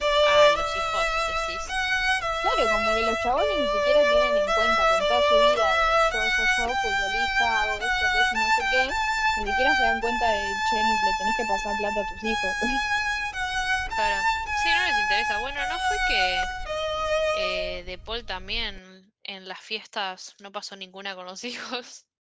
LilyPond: \new Staff \with { instrumentName = "violin" } { \time 4/4 \tempo 4 = 108 d''4 e''2 fis''4 | e''2 d''2 | e''4 d''4 e''4 fis''4 | g''2 fis''4 a''8 g''8 |
a''4 g''4 a''2~ | a''2 gis''2 | fis''4 a''4 gis''2 | fis''2 dis''2 | }